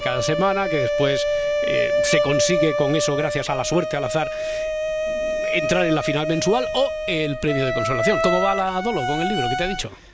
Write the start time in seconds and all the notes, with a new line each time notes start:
0.00 D5
3.47 D#5
7.47 E5
8.66 F#5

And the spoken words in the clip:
cada semana, que después eh, se consigue con eso gracias a la suerte, al azar entrar en la final mensual o el premio de consolación. ¿Cómo va la Dolo con el libro? ¿Qué te ha dicho?